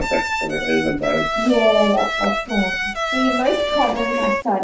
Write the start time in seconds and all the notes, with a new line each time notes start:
0.01 A5
0.49 F#5
1.03 E5
1.49 D5
1.96 E5
2.48 F#5
2.94 E5
3.45 D5
3.96 C#5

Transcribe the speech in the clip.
effects from either dose. Yeah, that's excellent. So your most common side